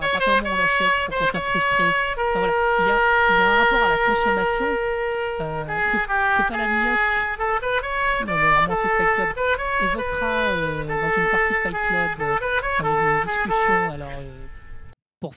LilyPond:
\new Staff \with { instrumentName = "oboe" } { \time 4/4 \tempo 4 = 138 cis''8 c''8 cis''4. c''8 cis''4~ | cis''4 ais'2.~ | ais'1~ | ais'4 gis'4 g'4 gis'4~ |
gis'4 a'8 b'8 cis''4 d''4 | a'4. b'8 cis''4 b'4~ | b'4 a'2 gis'4 | a'8 b'8 cis''8 a'4 gis'8 a'4 | }